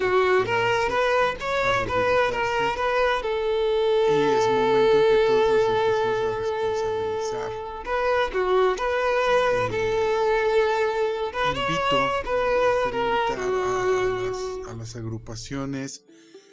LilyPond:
\new Staff \with { instrumentName = "violin" } { \time 4/4 \tempo 4 = 130 fis'4 ais'4 b'4 cis''4 | b'4 ais'4 b'4 a'4~ | a'1~ | a'1~ |
a'4 b'4 fis'4 b'4~ | b'4 a'2.~ | a'8 b'8 cis''4. b'4. | ais'4 fis'2. | }